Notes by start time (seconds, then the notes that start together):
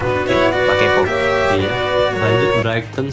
0.00 B3 D4 F#4 B4
0.26 E4 C#5
0.51 F#4 B4 D5
1.05 A#3 G4 C#5 E5
1.58 B3 F#4 B4 D5
2.13 F#3 A#4 C#5
2.52 E4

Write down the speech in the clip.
pakai pakai pop. Iya lanjut Brighton